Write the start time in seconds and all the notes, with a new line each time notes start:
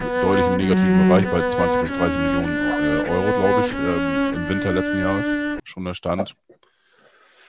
0.00 B3
0.60 F#3
1.24 B3
1.88 C#4
2.43 D4
3.08 B3
3.72 C#4
4.34 D4